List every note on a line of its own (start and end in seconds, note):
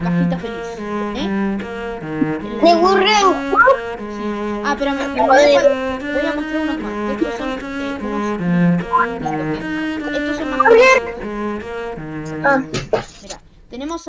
0.00 0.39 F3
0.40 0.77 A#3
0.77 1.17 G#3
1.19 1.59 G3
1.62 2.01 A#3
2.01 2.40 D#3
2.40 3.20 G#3
3.20 3.60 C#4
3.61 3.97 A#3
3.97 4.77 G#3
4.79 5.19 C#4
5.19 5.59 A#3
5.60 6.00 C4
6.00 6.39 D4
6.39 6.79 D#4
6.81 7.19 G#3
7.19 7.39 A#3
7.39 7.59 C4
7.61 7.99 C#4
7.99 8.39 G#3
8.39 8.79 F3
8.81 9.20 A#3
9.20 9.60 D#3
9.60 10.00 D#4
10.00 10.40 D4
10.41 10.76 C4
10.76 11.16 A#3
11.22 11.61 G#3
11.61 11.97 A#3
11.97 12.77 D#3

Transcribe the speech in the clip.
cajita feliz. ¿Eh? La de Burren. Sí. Ah, espérame, me olvidé cuál- Voy a mostrar unos más, que estos son eh, unos lindos, bien lindos, que estos son más conocidos. Ok, Ah. Mira, tenemos